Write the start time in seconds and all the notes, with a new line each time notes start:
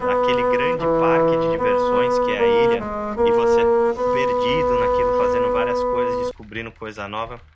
0.00 B3
0.79 E3
1.57 B3
2.38 A#3
2.78 G#3
3.15 A#3
3.95 B3